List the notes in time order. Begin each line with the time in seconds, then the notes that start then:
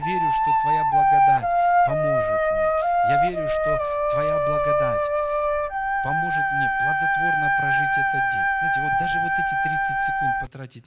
0.00 A5
0.91 G5
1.41 F5
1.88 D#5
2.81 F5
3.32 D#5
3.78 D5
5.69 G5